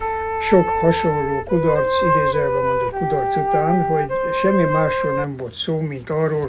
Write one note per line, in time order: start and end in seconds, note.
0.00 1.45 A4
1.48 1.75 B4
1.75 2.32 C5
2.32 2.90 B4
2.91 4.08 G4
4.09 5.24 C5